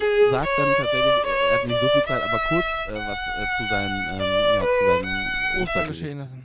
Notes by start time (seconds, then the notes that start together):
0.00 G#4
0.43 C#5
0.83 D5
1.24 C#5
1.69 D5
2.06 E5
2.95 F#5
4.19 D5
4.61 B4
5.03 F#5
5.66 E5